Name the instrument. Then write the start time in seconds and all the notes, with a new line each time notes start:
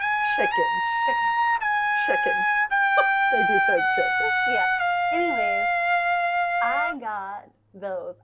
trumpet
0.00 G#5
0.51 A#5
1.60 G#5
2.70 G5
3.77 F#5
4.79 F5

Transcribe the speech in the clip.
Chicken. chicken. Chicken. they do fake chicken. Yeah. Anyways, I got those.